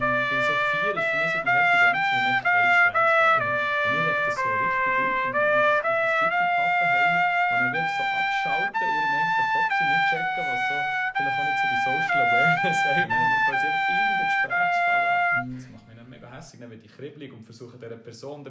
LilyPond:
\new Staff \with { instrumentName = "trumpet" } { \time 4/4 \tempo 4 = 124 d''2 e''4 f''4 | g''4 f''4 e''4 d''4~ | d''4 c''2 d''4 | e''4 f''2. |
g''2 a''2 | g''4 fis''2 g''4~ | g''4 f''4 g''4 a''4 | g''2 f''2 | }